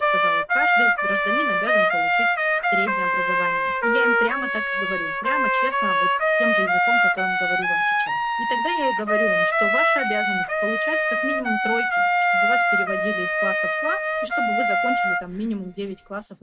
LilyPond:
\new Staff \with { instrumentName = "trumpet" } { \time 4/4 \tempo 4 = 126 d''4 f''4 d''4. dis''8 | f''4 dis''8 f''8 c''2 | ais'4 cis''2 c''4 | cis''4 dis''4 f''4 fis''4 |
gis''4 ais''2 dis''4 | e''4 fis''4 dis''2 | fis''4 f''2 dis''4~ | dis''2 f''2 | }